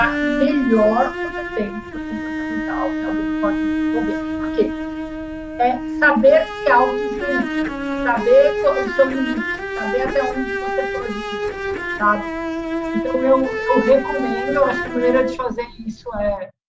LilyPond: \new Staff \with { instrumentName = "cello" } { \time 4/4 \tempo 4 = 125 d'4 f'2. | dis'1~ | dis'1~ | dis'4 gis'2 f'8 dis'8 |
cis'4 gis'4 g'8 f'8 dis'8 f'8 | g'4 gis'8 g'4. gis'4 | g'8 f'8 e'2. | a'4 g'4. f'8 e'4 | }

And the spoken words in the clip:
a melhor competência comportamental que alguém pode desenvolver. Por quê? É saber se autogerir, saber o seu limite, saber até onde você pode ir, sabe? Então, eu, eu recomendo, acho que a maneira de fazer isso é